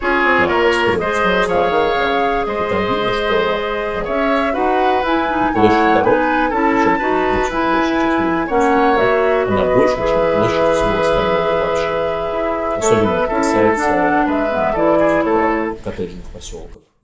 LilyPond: <<
  \new Staff \with { instrumentName = "flute" } { \time 4/4 \tempo 4 = 122 cis''2 dis''4 f''4~ | f''4 dis''2.~ | dis''16 e''4 fis''4 gis''4 fis''8.~ | fis''16 gis''4 a''2 gis''8.~ |
gis''4~ gis''16 fis''4 e''4 dis''8.~ | dis''16 e''2.~ e''8.~ | e''1 | fis''4 e''4 d''4 cis''4 | }
  \new Staff \with { instrumentName = "oboe" } { \time 4/4 gis'4 ais'4 c''4 cis''4~ | cis''4 c''2.~ | c''16 cis''4 b'2 cis''8.~ | cis''16 b'4 a'4 b'4.~ b'16~ |
b'4~ b'16 cis''2 b'8.~ | b'1~ | b'2 cis''8 b'8 a'4~ | a'4 b'4 a'8 gis'8 a'4 | }
  \new Staff \with { instrumentName = "clarinet" } { \time 4/4 f'2 gis'2~ | gis'1~ | gis'4~ gis'16 fis'4 e'8 dis'8 e'8.~ | e'16 dis'4 e'4 fis'4 e'8.~ |
e'4~ e'16 cis'4 fis'4.~ fis'16~ | fis'16 gis'2.~ gis'8.~ | gis'2 a'4 e'4 | d'4. b8 e'2 | }
  \new Staff \with { instrumentName = "bassoon" } { \time 4/4 cis'8 c'8 ais4 gis8 fis8 f8 dis8 | cis4 gis2.~ | gis16 cis'4 dis'4 e'4 a8.~ | a16 b4 cis'4 dis'4 e'8.~ |
e'4~ e'16 ais2 b8.~ | b16 e2.~ e8.~ | e4 e'4 a8 b8 cis'8 a8 | d'4 gis4 e4 a4 | }
>>